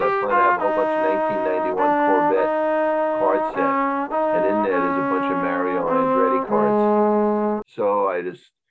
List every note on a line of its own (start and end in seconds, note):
0.00 0.27 G4
0.30 0.59 F4
0.59 1.76 D#4
1.78 2.35 D4
2.35 3.53 D#4
3.53 4.10 C#4
4.10 4.69 D#4
4.69 5.86 C#4
5.88 6.47 C4
6.48 7.62 G#3